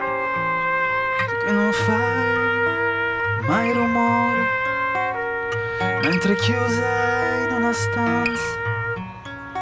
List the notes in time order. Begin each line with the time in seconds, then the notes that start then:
0.00 C5
1.27 A#4
3.42 C5
5.14 A#4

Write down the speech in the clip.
Tu che non fai mai rumore, mentre chiusa in una stanza.